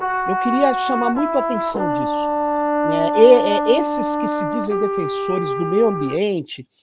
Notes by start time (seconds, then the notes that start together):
0.00 F#4
1.16 E4
1.77 D4
4.70 G4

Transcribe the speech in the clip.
Eu queria chamar muito a atenção disso. É, e, é, esses que se dizem defensores do meio ambiente,